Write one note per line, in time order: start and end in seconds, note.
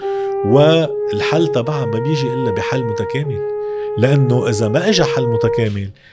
0.00 0.80 G4
0.83 1.61 G#4
1.61 3.23 A#4
3.23 4.85 G#4
4.86 5.66 A#4